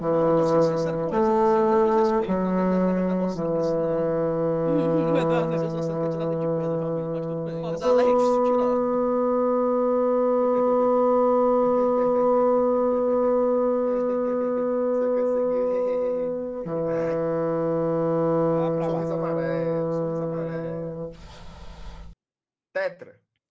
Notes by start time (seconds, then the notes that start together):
0.00 E3
1.11 A3
2.27 F#3
3.34 E3
7.81 B3
16.65 E3